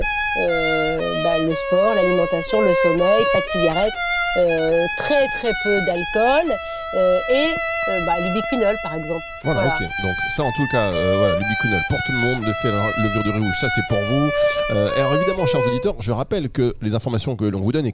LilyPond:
\new Staff \with { instrumentName = "violin" } { \time 4/4 \tempo 4 = 121 gis''4 f''4 dis''4 cis''4~ | cis''4 c''4 cis''4 dis''8 f''16 fis''16 | f''4 gis''16 fis''16 gis''4. fis''4 | gis''4 e''2.~ |
e''2. fis''4 | g''4 a''4 d''4 g''4 | fis''4 e''2 fis''4 | d''2 cis''4 b'4 | }